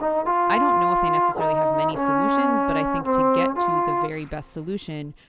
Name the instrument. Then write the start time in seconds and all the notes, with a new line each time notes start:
trombone
0.00 D#4
0.25 F4
1.39 D#4
1.95 C#4
3.04 C4
3.55 F4